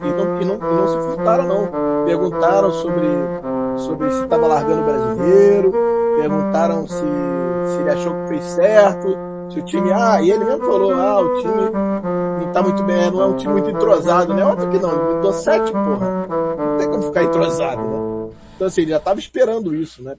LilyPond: \new Staff \with { instrumentName = "bassoon" } { \time 4/4 \tempo 4 = 105 f4 e4 f4 d4 | e4 f4 c4 c'8 ais8 | a4 f4 ais4 g4 | f1~ |
f4 g4 a8 b8 c'8 b8 | a8 g8 f4 g4 c8 d8 | e8 f8 g8 f8 e4 a8 g8 | fis8 e8 d4 e4 a,4 | }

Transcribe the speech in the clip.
E não, e não, e não se furtaram, não. Perguntaram sobre, sobre se estava largando o brasileiro, perguntaram se, se ele achou que fez certo, se o time, ah, e ele mesmo falou, ah, o time não tá muito bem, é, não é um time muito entrosado, né? Óbvio que não, ele me deu sete, porra. Não tem como ficar entrosado, né? Então assim, ele já tava esperando isso, né?